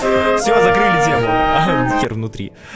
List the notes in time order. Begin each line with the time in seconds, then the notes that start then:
0.00 C4 G4 C5 D#5
0.21 G#4
0.39 A#3 A#4 D5 F5
1.21 D#4 D#5 G5
1.64 C4 D#4 G#5
1.85 G#3 C5 G5